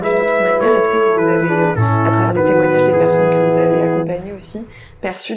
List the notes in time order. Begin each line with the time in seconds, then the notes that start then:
0.00 G#3 E4 B4 E5
0.60 A3 C#5
0.89 A4
1.15 E3 B4
1.46 D4 G#4
1.75 A2 C#4 E4 A4
2.33 D#3 B3 F#4 B4
2.92 E3 E4 G#4